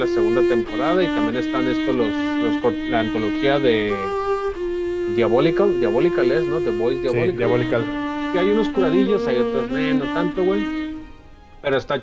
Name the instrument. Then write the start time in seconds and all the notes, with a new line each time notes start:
viola
0.00 F4
0.68 D#4
0.99 D4
1.32 D#4
1.97 D4
2.62 D#4
3.88 G4
4.55 F4
7.42 D#4
7.78 D4
8.73 C4
9.06 A#3
9.68 C4
10.01 D4
10.36 D#4